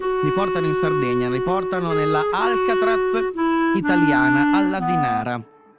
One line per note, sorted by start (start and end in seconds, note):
0.00 1.87 F#4
1.87 2.34 G#4
2.38 3.33 F#4
3.33 3.81 E4
3.81 4.76 D4
4.76 5.24 B3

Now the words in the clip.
Li portano in Sardegna, li portano nella Alcatraz italiana, all'Asinara,